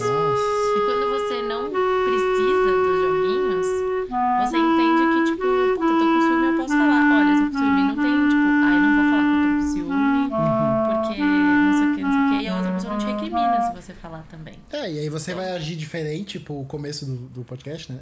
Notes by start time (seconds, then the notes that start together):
0.00 G#4
1.71 F#4
4.08 B3
4.50 E4
5.37 F#4
5.77 E4
6.66 D4
7.51 C#4
7.94 D4
9.86 C#4
10.28 A3
11.17 D4
11.98 C#4
12.43 F#3
12.84 G#3
13.30 A#3